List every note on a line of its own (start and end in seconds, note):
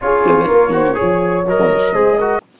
0.01 0.24 C#4
0.01 0.71 F4
0.01 0.46 G#4
0.01 1.46 C#5
0.24 0.48 C4
0.46 0.99 A#3
0.46 0.70 A#4
0.71 0.94 F#4
0.71 0.96 C5
0.94 1.43 G#4
0.94 1.92 C#5
1.01 1.45 F3
1.45 1.93 F#3
1.45 1.94 A#4
1.45 2.39 D#5
1.93 2.39 G#3
1.93 2.18 G#4
1.93 2.17 C5
2.17 2.39 F#4
2.17 2.39 A#4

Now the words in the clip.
gerektiği konusunda.